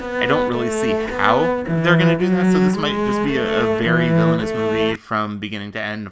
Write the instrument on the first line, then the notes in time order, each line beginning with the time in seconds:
cello
0.00 B3
0.52 A3
1.10 B3
1.67 E3
2.19 F#3
2.73 G#3
3.28 A3
3.85 E3
4.40 A3